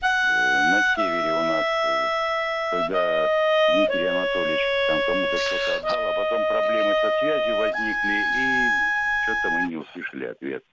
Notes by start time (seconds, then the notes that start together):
0.02 F#5
0.96 E5
2.92 D#5
3.88 C#5
5.82 D#5
7.73 G#5